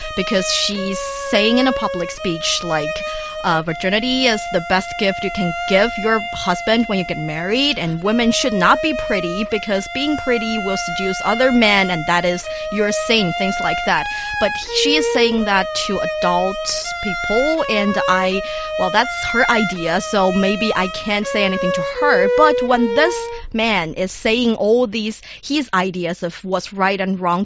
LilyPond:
\new Staff \with { instrumentName = "violin" } { \time 4/4 \tempo 4 = 82 dis''4 cis''2 dis''4~ | dis''4 f''2.~ | f''2. dis''4~ | dis''4 f''2.~ |
f''4 dis''4 f''4 gis''4 | ais'4 dis''2 f''4 | cis''4 dis''4 f''4 dis''4~ | dis''4 cis''4 b'4 ais'4 | }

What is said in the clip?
because she's saying in a public speech like, uh, virginity is the best gift you can give your husband when you get married, and women should not be pretty because being pretty will seduce other men, and that is your sin, things like that. But she is saying that to adult people, and I, well, that's her idea, so maybe I can't say anything to her. But when this man is saying all these his ideas of what's right and wrong